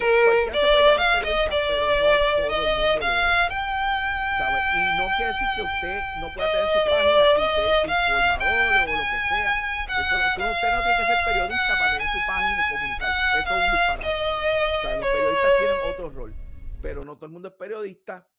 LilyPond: \new Staff \with { instrumentName = "violin" } { \time 4/4 \tempo 4 = 120 ais'4 d''4 f''8 dis''8 d''4~ | d''4 dis''4 f''4 g''4~ | g''1~ | g''8. dis''4 d''4 dis''4 f''16~ |
f''8. g''4 gis''2 fis''16~ | fis''8. f''2~ f''16 fis''4 | gis''2 fis''4 f''4 | dis''2 cis''2 | }